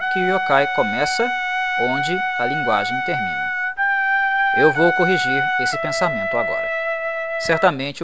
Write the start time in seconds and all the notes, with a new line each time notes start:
0.00 F#5
3.76 G5
4.74 F#5
5.72 E5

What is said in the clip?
que o yokai começa onde a linguagem termina. Eu vou corrigir esse pensamento agora. Certamente